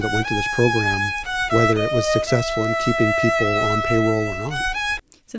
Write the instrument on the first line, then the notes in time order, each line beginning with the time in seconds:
violin
0.00 F#5
0.24 G#5
1.25 F#5
1.50 E5
1.76 D#5
2.26 E5
4.50 F#5
4.74 G#5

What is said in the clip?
that went to this program, whether it was successful in keeping people on payroll or not. So